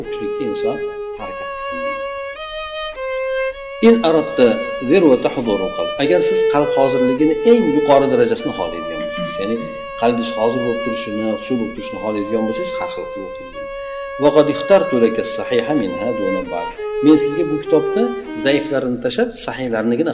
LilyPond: \new Staff \with { instrumentName = "violin" } { \time 4/4 \tempo 4 = 102 gis'2 cis''2 | dis''4 c''4 cis''2~ | cis''4~ cis''16 d''4 a'4 b'8.~ | b'16 a'2 d''4.~ d''16~ |
d''16 cis''2.~ cis''8. | c''2. cis''4~ | cis''2. c''4 | ais'8 gis'4. g'4 dis'4 | }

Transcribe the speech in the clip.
o'qishlikka inson harakat qilsin deydi. In agar siz qalb hozirligini eng yuqori darajasini xohlaydigan bo'lsangiz ya'ni qalbingiz hozir bo'lib turishini xushu bo'lib turishini xohlaydigan bo'lsangiz har xil qilib o'qing deydi men sizga bu kitobda zaiflarini tashlab sahiylarnigina